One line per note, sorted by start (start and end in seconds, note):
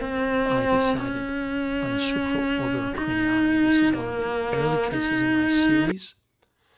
0.00 0.97 C4
0.97 2.94 C#4
2.97 3.93 D#4
3.93 4.91 A#3
4.91 5.89 D#4